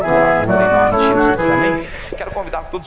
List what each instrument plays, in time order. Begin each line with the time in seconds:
0.00 bassoon E3, clarinet B3, oboe G#4, flute E5
0.45 bassoon F#3, clarinet A3, oboe F#4, flute D5
0.69 bassoon G#3, clarinet B3
0.90 bassoon A3, clarinet C#4, oboe E4, flute C#5
1.12 clarinet D4, oboe F#4
1.35 bassoon E3, clarinet E4, oboe G#4, flute B4